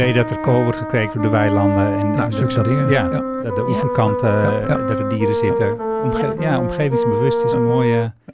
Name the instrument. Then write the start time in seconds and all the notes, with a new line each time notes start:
bassoon
0.00 D#4
1.16 D4
2.30 C4
3.47 B3
4.61 C4
5.18 A#3
5.77 A3
6.36 F3
6.89 A#3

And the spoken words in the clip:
weet dat er kool wordt gekweekt door de weilanden. En, Nou, en zulke dat, dingen. Ja, Ja. dat de oeverkanten, Ja, ja, ja. dat er dieren zitten. Omge Ja. ja. omgevingsbewust is een mooie,